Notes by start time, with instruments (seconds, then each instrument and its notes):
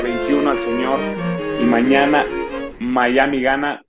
0.00 cello A3, viola F4, violin C5 F5
0.27 violin D#5
0.48 cello A#3, violin A#4 C#5
0.73 cello G#3
0.90 cello G3, viola D#4, violin D#5
1.15 cello F3, viola A#3, violin C#5
1.37 cello D#3, viola D#4, violin G#4
1.58 violin G4
1.81 cello G#3, violin G#4 C5
2.04 cello A#3
2.26 cello C#4, viola F4, violin A#4
2.47 cello A#3, viola C#4, violin C5
2.59 violin C#5